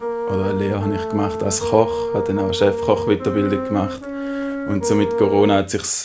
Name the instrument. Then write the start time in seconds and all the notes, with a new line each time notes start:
bassoon
0.00 A#3
0.79 A3
1.59 A#3
3.17 C4
4.00 C#4
4.80 A#3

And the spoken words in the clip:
oder eine Lehre habe ich gemacht als Koch, habe dann auch Chefkoch-Weiterbildung gemacht. Und so mit Corona hat sich